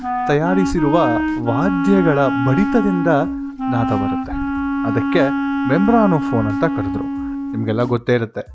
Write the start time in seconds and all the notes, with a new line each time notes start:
0.00 B3
0.41 C#4
0.73 D#4
1.41 C#4
3.56 C4
4.27 C#4